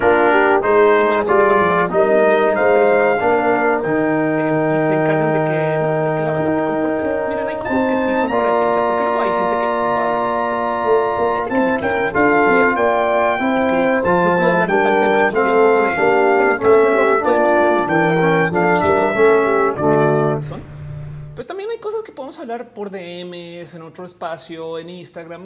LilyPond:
<<
  \new Staff \with { instrumentName = "trumpet" } { \time 4/4 \tempo 4 = 94 ais'4 c''4 d''4 dis''4 | f''2 g''2~ | g''1 | a''4 ais''2.~ |
ais''2 a''8 g''8 f''4 | g''2 a''4 g''4 | f''2 e''4 d''4 | g''4 f''8 e''4. d''4 | }
  \new Staff \with { instrumentName = "horn" } { \time 4/4 f'8 g'8 gis'2 ais'4 | c''4 ais'2.~ | ais'1 | c''4 d''2.~ |
d''2 c''8 ais'8 a'4 | d''4 c''2 ais'4 | a'4 g'4 a'8 g'8 f'4 | ais'4 a'8 ais'8 a'8 g'8 fis'4 | }
  \new Staff \with { instrumentName = "trombone" } { \time 4/4 d'4 dis'4 f'4 dis'4~ | dis'4 d'4 dis'2~ | dis'1~ | dis'4 f'2.~ |
f'2 e'4 f'4~ | f'4 e'4 f'8 e'8 d'4 | c'4 d'4 cis'4 d'4~ | d'8 cis'8 d'4 cis'4 a4 | }
  \new Staff \with { instrumentName = "tuba" } { \time 4/4 ais4 gis4 g8 f8 g4 | gis4 ais4 dis2~ | dis2 dis'4 cis'4 | c'4 ais2.~ |
ais4 a8 ais8 c'8 cis'8 d'8 c'8 | ais4 c'4 f4 g4 | a4 ais4 a4 ais4 | e4 f8 g8 a4 d4 | }
>>